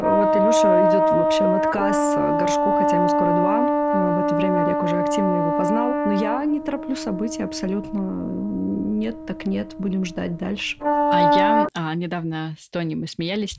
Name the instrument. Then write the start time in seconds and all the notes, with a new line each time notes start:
trombone
0.00 D#4
1.78 D4
6.41 D#4
10.80 D4